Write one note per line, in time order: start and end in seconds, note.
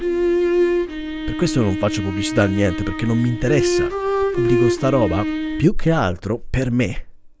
0.00 0.87 F4
0.87 3.46 D#4
3.46 3.89 F4
3.90 4.34 G4
4.34 4.77 F4
4.77 5.64 D#4